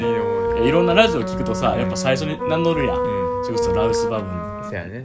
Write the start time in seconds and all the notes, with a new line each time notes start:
0.00 A#3
1.19 F#3
2.37 B3
3.52 A#3
4.13 G#3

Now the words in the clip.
的に思うねいやいろんなラジオ聞くとさ、うん。やっぱ最初に名乗るやん、うん。それこそラウスバブン。そやね。